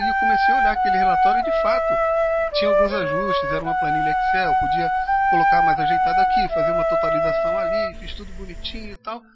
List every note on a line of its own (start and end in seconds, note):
0.00 0.72 G5
0.73 1.42 F#5
1.42 2.50 E5
2.51 2.88 D5
2.89 3.61 C#5
3.62 5.06 F#5
5.06 5.75 G5
5.75 6.48 F#5
6.48 7.93 E5